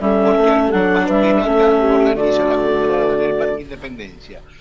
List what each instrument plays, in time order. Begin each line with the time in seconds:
0.00 bassoon G3, viola C#4, horn A4, clarinet E5
0.36 bassoon A3
0.71 bassoon F#3, viola D4, clarinet F#5
1.05 bassoon G3, horn B4, clarinet E5
1.43 bassoon A3, viola C#4, horn A4
1.79 horn G4
2.14 bassoon D3, viola A3, horn F#4, clarinet D5